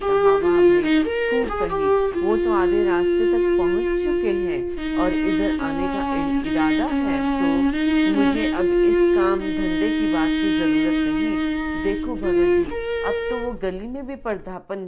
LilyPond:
\new Staff \with { instrumentName = "viola" } { \time 4/4 \tempo 4 = 142 g'4 f'4 dis'8 ais'4 gis'8 | g'4 f'2.~ | f'2.~ f'16 dis'8.~ | dis'4~ dis'16 cis'2 dis'8.~ |
dis'16 cis'2 dis'4 cis'8 dis'16~ | dis'16 f'2 dis'4.~ dis'16~ | dis'1~ | dis'4 f'4 ais'2 | }